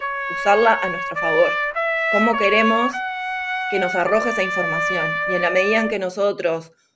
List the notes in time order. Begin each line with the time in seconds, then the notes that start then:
0.00 C#5
1.14 D5
1.74 E5
2.32 C#5
2.92 F#5
4.05 D5